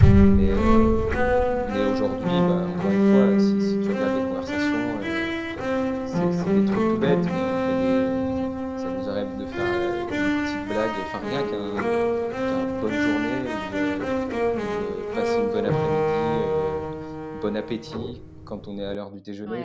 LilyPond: \new Staff \with { instrumentName = "double bass" } { \time 4/4 \tempo 4 = 107 g4 a4 b4 c'4 | f4 g2 c'4 | d'4 e'4 c'4 f8 g8 | a8 f8 c'2.~ |
c'4 f'4 d'4 dis'4 | gis4 ais4 c'4 d'4 | dis'8 d'8 c'8 ais8 gis4 ais4 | dis1 | }